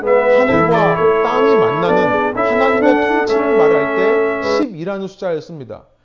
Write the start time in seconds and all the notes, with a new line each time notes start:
0.00 G#3 B3 B4 E5
0.48 E3 E4 A4
0.72 G#4 D5
0.95 A3 A4 C#5
1.87 B3 D4 D5
2.11 G#4
2.34 C#4 E4 A4 E5
2.79 D4 F#5
3.27 A3 C#4 E5
4.41 G#3 B4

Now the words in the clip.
하늘과 땅이 만나는 하나님의 통치를 말할 때 10이라는 숫자를 씁니다.